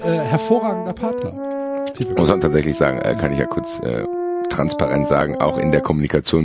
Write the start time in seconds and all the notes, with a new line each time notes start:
0.00 A3
0.98 B3
1.30 C#4
1.96 F#4
2.60 E4
3.92 F4
4.57 D4
5.22 C4